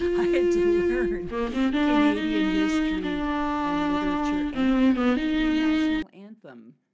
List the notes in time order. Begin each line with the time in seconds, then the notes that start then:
0.00 F4
1.30 A#3
1.53 C4
1.73 D4
2.15 D#4
3.03 D4
4.54 C4
4.96 B3
5.16 D#4